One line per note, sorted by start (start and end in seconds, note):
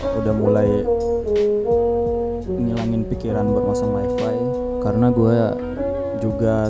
0.01 0.43 C#4
0.43 0.83 B3
0.83 1.24 A#3
1.24 1.64 G#3
1.64 2.46 A#3
2.46 3.28 F#3
3.29 5.75 B3
5.76 6.58 C#4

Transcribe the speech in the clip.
udah mulai ngilangin pikiran buat masang wifi karena gue juga